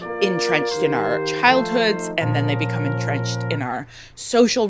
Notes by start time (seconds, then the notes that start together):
0.00 A#3 F4 D5
0.70 D#3 G4 C5
1.44 F3 A3 F4
1.84 D#4
2.18 A#2 F3 C#4 A#4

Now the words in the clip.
entrenched in our childhoods and then they become entrenched in our social